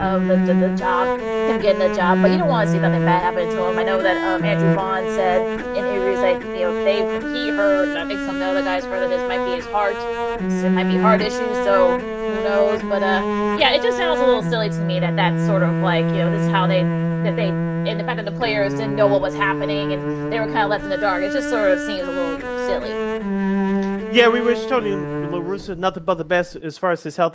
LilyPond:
\new Staff \with { instrumentName = "cello" } { \time 4/4 \tempo 4 = 75 fis4 b8 a8 gis8 fis8 e4 | a4 e'8 e8 a4 b4 | a4 d'4 cis'4 b4 | ais4 fis4 b4 a4 |
gis4 b4 e2~ | e2. cis4 | d2 d'4. cis'8 | b8 a8 g4 a4 d4 | }